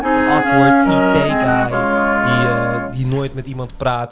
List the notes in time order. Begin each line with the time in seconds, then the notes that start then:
0.00 C4 D#4 G#4 G#5
0.23 F#5
0.42 C#4 F5
0.84 F#3 A#4 D#5
1.26 G#3 C4 G#4
1.46 F#4
1.68 C#3 G#3 F4 C#5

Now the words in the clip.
awkward IT-guy... Die, uh, die nooit met iemand praat.